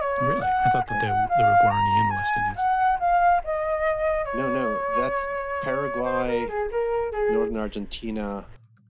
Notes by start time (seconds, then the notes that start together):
0.00 C#5
0.41 F#5
0.87 G#5
1.06 F#5
1.29 F5
1.70 A#5
2.10 G#5
2.56 F#5
2.99 F5
3.44 D#5
4.25 C#5
6.03 C5
6.26 A#4
6.48 G#4
6.71 A#4
7.11 G#4